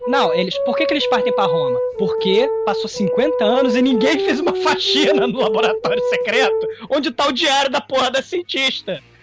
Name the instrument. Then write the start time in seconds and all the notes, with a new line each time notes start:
horn
0.00 B4
0.51 C#5
0.99 B4
1.94 A4
2.93 B4
3.89 A4
4.13 G4
4.35 F#4
4.84 G4
5.36 A4
5.82 B4
6.30 A4